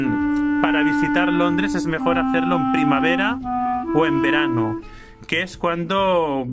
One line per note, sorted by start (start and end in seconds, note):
0.00 1.94 D4
1.95 3.40 C4
3.40 3.84 B3
3.84 4.80 E4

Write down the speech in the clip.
para visitar Londres es mejor hacerlo en primavera o en verano, que es cuando